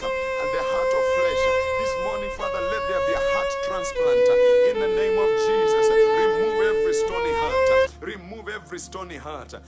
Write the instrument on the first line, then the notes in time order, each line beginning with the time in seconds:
violin
0.00 C5
2.39 C#5
3.94 B4
4.73 A4
7.10 A#4
7.49 C5